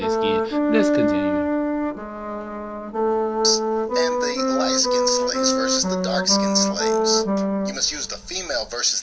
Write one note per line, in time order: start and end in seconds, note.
0.00 0.48 A3
0.50 1.95 D4
1.95 2.92 G#3
2.92 3.88 A3
3.88 4.34 B3
4.34 4.81 C4
4.81 5.30 B3
5.32 5.81 C4
5.82 6.27 F#3
6.27 6.75 G3
6.77 7.25 A3
7.25 7.73 G3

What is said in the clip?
their skin. Let's continue. and the light skinned slaves versus the dark skinned slaves. You must use the female versus